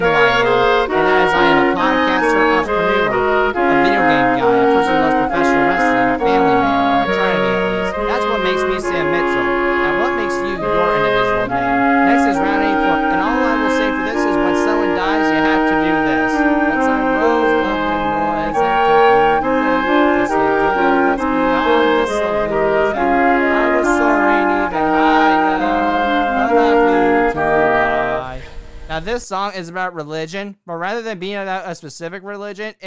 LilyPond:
<<
  \new Staff \with { instrumentName = "flute" } { \time 4/4 \tempo 4 = 68 f''4 fis''4 gis''4 dis''4 | f''4 fis''4 f''4 fis''8 f''8 | dis''2 cis''2 | dis''4 f''4 g''4 gis''4~ |
gis''4 g''2. | gis''4 g''4 gis''4 g''4 | gis''4 dis''4 f''8 dis''8 gis''4 | g''4 f''2 dis''4 | }
  \new Staff \with { instrumentName = "oboe" } { \time 4/4 cis''8 c''8 ais'4 dis''8 cis''8 c''8 ais'8 | gis'4 ais'4 gis'4 cis''4~ | cis''4 c''4 gis'2 | c''4 gis'4 ais'4 c''4 |
ais'2. c''4~ | c''4 cis''4 c''4 ais'4 | c''4. ais'8 gis'4 f'4 | ais'4 c''4 ais'8 gis'8 g'4 | }
  \new Staff \with { instrumentName = "clarinet" } { \time 4/4 ais'8 gis'8 fis'8 f'8 dis'4 gis'8 fis'8 | f'8 dis'8 cis'8 dis'8 f'8 dis'8 cis'4 | ais'4 gis'8 fis'8 f'2 | gis'4 cis'4 dis'2 |
f'4 dis'2.~ | dis'4 ais'4 dis'8 f'8 g'8 f'8 | dis'4 gis'8 g'8 f'2 | dis'4. d'16 c'16 d'4 ais4 | }
  \new Staff \with { instrumentName = "bassoon" } { \time 4/4 ais4 dis'8 cis'8 c'8 ais8 gis4 | cis'8 c'8 ais8 c'8 cis'8 c'8 ais8 gis8 | fis4 gis4 cis2 | gis4 cis'2 c'4 |
d'4 dis'4. d'8 c'8 ais8 | gis4 ais4 c'8 d'8 dis'8 cis'8 | c'8 ais8 gis4 cis'4 d'4 | dis'4 gis4 ais4 dis4 | }
>>